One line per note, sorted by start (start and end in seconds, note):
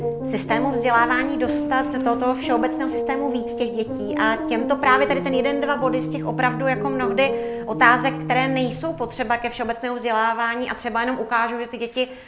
0.00 0.19 A#3
0.19 0.44 C4
0.48 0.70 D4
0.70 0.94 A#3
0.95 1.43 D#4
1.44 1.93 D4
1.93 2.41 C4
2.42 2.90 D#4
2.90 3.87 A#3
3.87 4.08 C4
4.08 4.32 D4
4.35 4.57 D#4
4.57 4.82 C4
4.83 5.07 G#3
5.08 5.31 F3
5.31 5.78 A#3
5.78 6.74 D#3
6.74 6.98 G#3
7.01 7.24 G3
7.24 7.70 A#3
7.70 8.67 D#3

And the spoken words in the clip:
systému vzdělávání dostat do toho všeobecného systému víc těch dětí. A těmto právě tady ten jeden, dva body z těch opravdu jako mnohdy otázek, které nejsou potřeba ke všeobecnému vzdělávání a třeba jenom ukážou, že ty děti